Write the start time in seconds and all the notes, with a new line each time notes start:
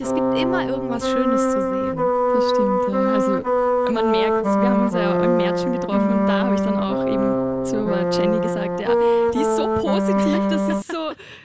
0.02 C3
0.99 C4
1.96 B3
2.91 C4
3.43 B3
3.93 A3
4.43 G3
4.90 F3
5.90 G3
6.87 C3
7.84 F3
8.84 A#3
9.33 A3
9.85 G3